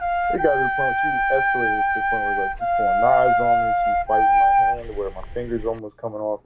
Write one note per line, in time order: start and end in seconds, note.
0.00 0.37 F5
0.37 2.56 G5
2.59 4.05 F5
4.06 4.79 G5